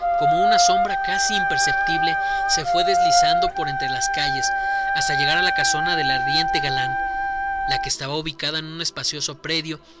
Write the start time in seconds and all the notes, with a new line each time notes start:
0.00 F5
0.86 G5
2.62 F5
3.53 G5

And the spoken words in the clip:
como una sombra casi imperceptible, se fue deslizando por entre las calles hasta llegar a la casona del ardiente galán, la que estaba ubicada en un espacioso predio